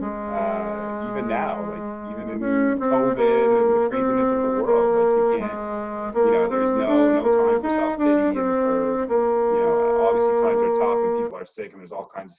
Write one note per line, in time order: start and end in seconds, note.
0.00 2.39 G#3
2.39 2.76 C#4
2.79 3.16 C4
3.16 3.90 A#3
3.90 4.64 C4
4.65 5.39 A#3
5.39 6.13 G#3
6.13 6.49 A#3
6.49 6.86 C4
6.87 7.22 D4
7.22 7.59 A#3
7.62 7.98 D#4
7.98 8.33 D4
8.33 9.07 C4
9.08 11.30 A#3